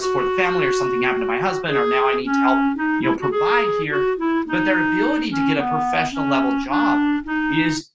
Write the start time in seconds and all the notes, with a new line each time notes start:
0.00 F#4
1.67 G#4
2.23 C#4
2.75 D#4
3.02 E4
3.19 F#4
3.30 G#4
3.89 F#4
4.17 E4
4.46 D#4
5.29 C#4
5.57 B3
6.11 C#4
6.68 D4
7.24 D#4